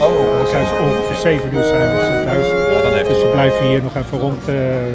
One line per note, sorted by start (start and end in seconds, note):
0.00 1.50 G#3
0.00 1.50 G#4
0.00 1.53 C5
0.00 1.51 D#5
1.50 2.26 D#3
1.50 1.90 A#4
1.50 2.28 D#5
1.50 2.26 F#5
1.90 2.09 G#4
2.09 2.28 F#4
2.26 2.66 F3
2.26 3.78 G#4
2.26 3.04 C#5
2.26 3.02 F5
2.66 3.04 G3
3.04 3.78 G#3
3.04 3.78 C5
3.04 3.78 D#5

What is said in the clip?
oh, Dan oké. zijn ze ongeveer 7 uur zijn ze thuis. Ja, dan heeft dus we blijven hier nog even rond eh